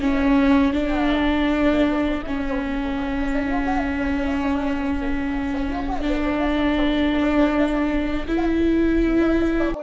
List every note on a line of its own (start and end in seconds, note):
0.00 0.73 C#4
0.73 2.23 D4
2.26 6.01 C#4
6.01 8.26 D4
8.27 9.74 E4